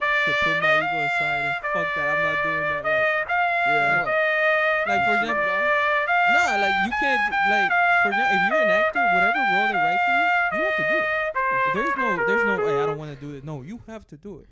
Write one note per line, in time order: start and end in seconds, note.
0.01 0.61 D5
0.61 0.81 D#5
0.81 1.62 F5
1.63 2.83 D5
2.83 3.24 D#5
3.28 4.05 F5
4.05 4.85 D#5
4.85 5.26 F5
5.27 6.07 D5
6.07 6.47 F5
6.47 6.88 G5
6.90 7.30 G#5
7.31 7.69 G5
7.69 8.10 F5
8.11 8.50 G5
8.50 8.91 D#5
8.94 9.34 F5
9.34 9.73 G5
9.73 10.51 F5
10.51 11.32 D#5
11.34 11.75 C5
11.75 11.95 C#5
11.97 12.17 C5
12.17 12.57 A#4
12.57 12.98 G#4